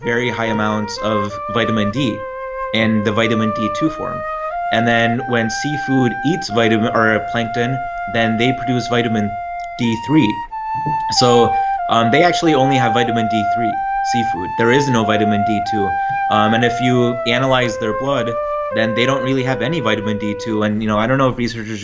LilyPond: \new Staff \with { instrumentName = "flute" } { \time 4/4 \tempo 4 = 93 ais'4. c''8 d''4 c''4~ | c''4 d''4 dis''4 f''4 | g''2 f''2~ | f''2.~ f''16 ais''8.~ |
ais''16 a''4 g''4 f''4 g''8.~ | g''16 f''4 g''4 a''4 f''8.~ | f''16 g''4. f''8 e''4 c''8. | d''4 c''4 b'2 | }